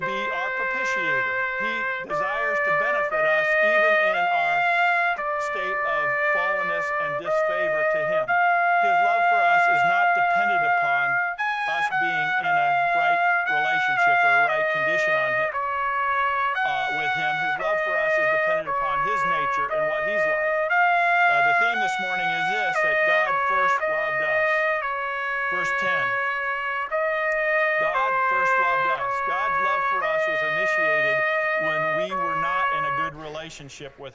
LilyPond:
\new Staff \with { instrumentName = "trumpet" } { \time 4/4 \tempo 4 = 58 c''2 d''4 dis''4 | f''4 d''2 dis''4 | f''2. gis''8 fis''8 | f''4 fis''8 f''8 dis''4 cis''4 |
fis''4 dis''4 cis''4 dis''4 | f''4 fis''4 dis''8 cis''8 dis''4 | cis''2 dis''4 c''4 | cis''4 dis''2 cis''4 | }